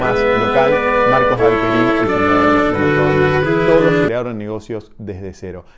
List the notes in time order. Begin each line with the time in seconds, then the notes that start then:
0.00 G#3 B3 B4 E5
0.71 D5
1.37 A3 E4 A4 C#5
2.04 F#3 D4 D5
2.72 D3 F#4 B4
3.42 E3 E4 G#4
3.78 D4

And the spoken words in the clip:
más local, Marcos Alperín, el fundador de Mercado Libre. Todos crearon negocios desde cero.